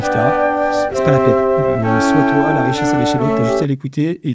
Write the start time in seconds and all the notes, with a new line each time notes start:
0.00 B3 D4 D5 G5
0.88 C4 G4 C5 E5
1.79 C#4 E4 A4 G5
2.73 D4 F#5
3.18 A3 C#4 E5
3.43 G4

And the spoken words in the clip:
etc. C'est pas la peine. Euh, soit toi, la richesse, elle est chez l'autre, tu as juste à l'écouter, et